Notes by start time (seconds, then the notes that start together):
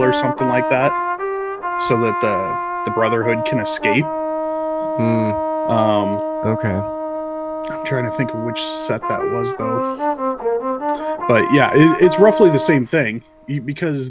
0.00 D4
0.39 D#4
0.81 F4
1.18 G4
1.62 F4
3.20 D#4
3.80 D4
3.99 D#4
9.01 F4
9.19 G4
9.59 C4
9.97 D4
10.17 C4
10.41 A#3
10.59 C4
10.79 D4
10.99 D#4
11.20 F4
12.01 D#4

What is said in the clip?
or something like that, so that the the Brotherhood can escape. Hmm, Um, okay I'm trying to think of which set that was though. But yeah, it, it's roughly the same thing because